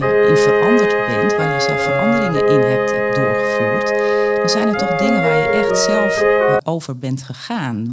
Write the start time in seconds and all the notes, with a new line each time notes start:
0.00 G#3 G#4 C5 D#5
1.37 C#4 C#5 F5
1.76 C5
1.84 C#3 C#5
2.32 G#3 C5 D#5
4.72 C#4 C#5 F5
4.98 C4
5.22 A#3 A#4
5.45 G#3
5.67 F#3 D#5
6.16 G#3 G#4 C5
6.39 F#4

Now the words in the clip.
in veranderd bent, waar je zelf veranderingen in hebt, hebt doorgevoerd, dan zijn er toch dingen waar je echt zelf uh, over bent gegaan.